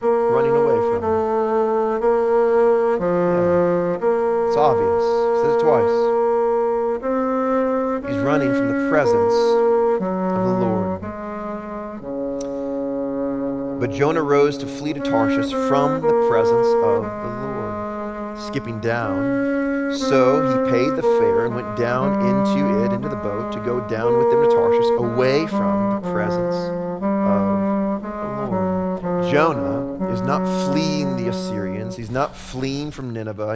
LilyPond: \new Staff \with { instrumentName = "bassoon" } { \time 4/4 \tempo 4 = 60 ais4 a4 ais4 f4 | ais2. c'4 | cis'4 ais4 fis4 gis4 | cis2. cis'8 c'8 |
ais4 gis2 cis'4 | c'4 ais8 gis8 g4 gis4 | ais4 gis8 g8 f4 g4 | gis8 fis8 f8 cis8 fis2 | }